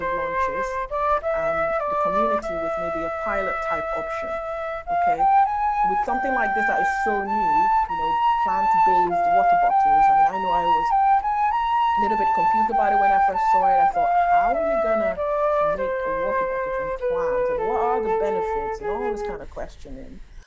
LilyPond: \new Staff \with { instrumentName = "flute" } { \time 4/4 \tempo 4 = 99 c''4. d''8 e''4 d''4 | e''1 | f''8 g''8 gis''4 g''2 | a''4 ais''4 a''4 f''4 |
g''4 ais''4 g''8 gis''8 ais''4 | a''4 g''4 a''8 g''8 f''4 | e''4 d''4 c''2 | b'4 a'2 gis'4 | }